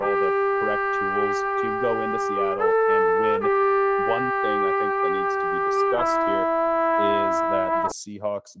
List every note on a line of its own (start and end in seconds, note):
0.01 2.58 G4
2.58 3.41 A4
3.41 5.98 G4
5.98 7.91 E4